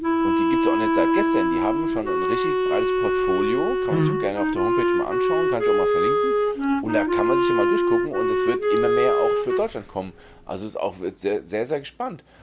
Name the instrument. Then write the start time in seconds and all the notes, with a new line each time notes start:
clarinet
0.00 E4
2.02 F#4
4.32 D#4
4.54 F4
5.07 F#4
5.56 G#4
6.55 C#4
6.85 D#4
7.07 F4
8.09 F#4
8.58 G#4
9.46 F#4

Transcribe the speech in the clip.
Und die gibt es ja auch nicht seit gestern. Die haben schon ein richtig breites Portfolio. Kann man mhm. sich gerne auf der Homepage mal anschauen. Kann ich auch mal verlinken. Und da kann man sich ja mal durchgucken. Und es wird immer mehr auch für Deutschland kommen. Also ist auch sehr, sehr, sehr gespannt.